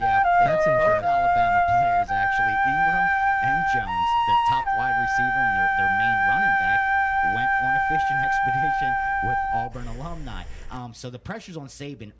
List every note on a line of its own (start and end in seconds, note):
0.00 0.24 G5
0.24 0.47 F5
0.47 0.99 D#5
1.01 2.05 F5
2.07 3.86 G5
3.86 4.64 A#5
4.65 9.73 G5